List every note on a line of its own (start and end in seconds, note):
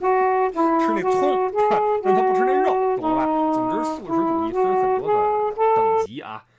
0.00 0.51 F#4
0.52 1.00 E4
1.00 1.51 F#4
1.52 2.00 G#4
2.00 2.98 F#4
2.98 3.99 D#4
4.05 4.50 E4
4.50 5.01 F#4
5.02 5.53 G#4
5.56 6.06 A4